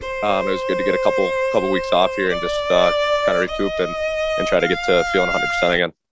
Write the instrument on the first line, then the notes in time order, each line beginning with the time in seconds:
violin
0.01 C5
2.29 D5
3.48 D#5
4.59 F5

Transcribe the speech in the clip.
um, it was good to get a couple, couple weeks off here and just kind of recoup and, and try to get to feeling 100% again.